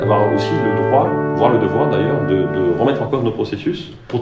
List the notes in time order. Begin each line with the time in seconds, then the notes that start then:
0.00 A2 A3 D4 G4
0.53 C#4
1.02 D3 D4 F#4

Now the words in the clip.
avoir aussi le droit, voire le devoir d'ailleurs, de, remettre en cause nos processus pour